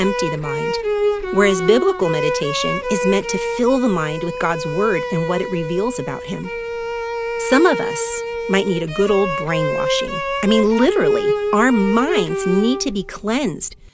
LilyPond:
\new Staff \with { instrumentName = "violin" } { \time 4/4 \tempo 4 = 149 b'4 ais'4 gis'4 fis'4~ | fis'4 b'4 cis''4 b'4 | ais'4 b'2.~ | b'1 |
ais'1~ | ais'2 dis''8 cis''4 c''8~ | c''4 cis''4 c''8 ais'8 gis'4~ | gis'4 ais'4 gis'8 g'4. | }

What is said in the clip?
empty the mind, whereas biblical meditation is meant to fill the mind with God's Word and what it reveals about Him. Some of us might need a good old brainwashing. I mean, literally, our minds need to be cleansed